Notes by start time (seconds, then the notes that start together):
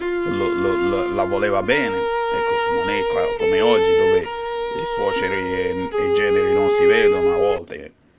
0.00 F4
1.69 A#4
3.38 A4
4.23 A#4
5.91 G#4